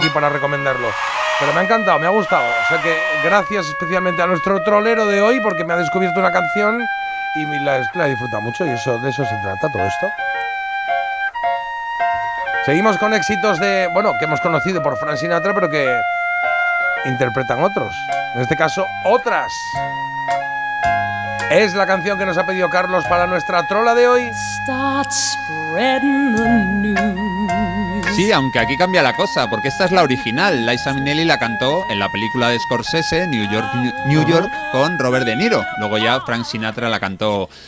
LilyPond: \new Staff \with { instrumentName = "trumpet" } { \time 4/4 \tempo 4 = 53 cis''4 dis''4 f''8 dis''8 cis''4 | dis''4 f''4 g''4 gis''4~ | gis''4 g''4 ais''4 g''4 | f''4 dis''4 f''4 g''4~ |
g''4 ais''4 gis''2~ | gis''1 | ais''2 gis''2 | ais''4 gis''2 fis''4 | }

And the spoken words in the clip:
aquí para recomendarlo. Pero me ha encantado, me ha gustado. O sea que gracias especialmente a nuestro trolero de hoy porque me ha descubierto una canción y la, la he disfrutado mucho y eso, de eso se trata todo esto. Seguimos con éxitos de, bueno, que hemos conocido por Frank Sinatra, pero que interpretan otros. En este caso, otras. Es la canción que nos ha pedido Carlos para nuestra trola de hoy. Start spreading the news. Sí, aunque aquí cambia la cosa, porque esta es la original. Liza Minnelli la cantó en la película de Scorsese, New York, New York, con Robert De Niro. Luego ya Frank Sinatra la cantó